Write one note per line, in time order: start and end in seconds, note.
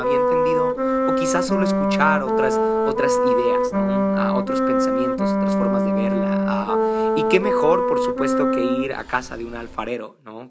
0.00 0.74 B3
0.76 1.47 C4
1.47 2.22 G3
2.25 2.94 A3
2.94 3.68 B3
3.71 4.45 G3
4.45 5.17 C4
5.17 6.65 G3
6.66 7.40 A3
7.40 8.14 B3
8.14 8.88 C4